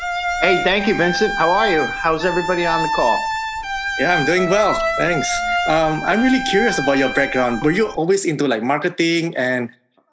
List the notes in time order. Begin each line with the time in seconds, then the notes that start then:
0.00 F5
0.75 G5
2.19 A5
3.62 G5
4.35 E5
5.06 F5
5.81 G5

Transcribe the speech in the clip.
Hey, thank you, Vincent. How are you? How's everybody on the call? Yeah, I'm doing well. Thanks. Um, I'm really curious about your background. Were you always into like marketing and